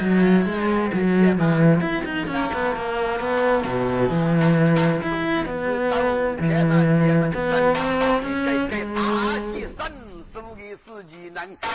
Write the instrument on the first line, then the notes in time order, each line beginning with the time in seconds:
cello
0.00 F#3
0.45 G#3
0.93 F#3
1.38 E3
1.80 E4
2.04 D#4
2.27 C#4
2.53 B3
2.76 A#3
3.19 B3
3.64 B2
4.09 E3
5.02 E4
5.45 B3
6.40 E3
7.34 B3
7.77 C4
8.22 C#4
8.70 G#3